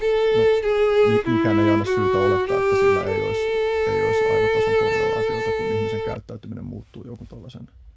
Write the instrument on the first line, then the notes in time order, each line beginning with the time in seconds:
violin
0.00 A4
0.62 G#4
1.24 E4
1.85 F#4
2.47 G4
3.06 A4